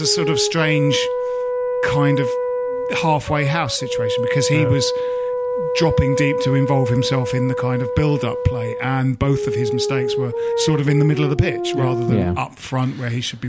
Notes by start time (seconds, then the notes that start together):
0.00 G#4
0.55 B4
3.24 C#5
3.78 B4
9.22 G#4
10.28 A#4
10.83 G#4
11.09 F#4
11.33 F4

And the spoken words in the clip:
a sort of strange kind of halfway house situation because he was dropping deep to involve himself in the kind of build-up play, and both of his mistakes were sort of in the middle of the pitch rather than Yeah. up front where he should be